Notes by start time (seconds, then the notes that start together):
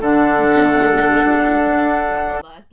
0.00 D3 D4 A4 F#5
1.24 D4